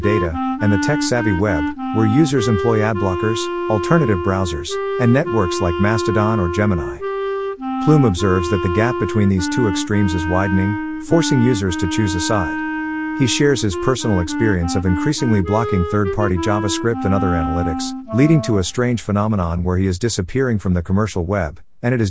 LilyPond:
\new Staff \with { instrumentName = "clarinet" } { \time 4/4 \tempo 4 = 103 f'8 c'8 d'4 dis'8 d'8 c'4 | g'4 f'2. | g'4 f'2. | g'4 c'4 f'2 |
d'4 dis'2 d'4 | dis'2.~ dis'8 f'8 | dis'8 d'8 c'8 d'8 dis'8 gis'4 g'16 f'16 | e'4 c'2 a4 | }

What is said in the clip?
data, and the tech savvy web, where users employ ad blockers, alternative browsers, and networks like Mastodon or Gemini. Ploum observes that the gap between these two extremes is widening, forcing users to choose a side. He shares his personal experience of increasingly blocking third party JavaScript and other analytics, leading to a strange phenomenon where he is disappearing from the commercial web, and it is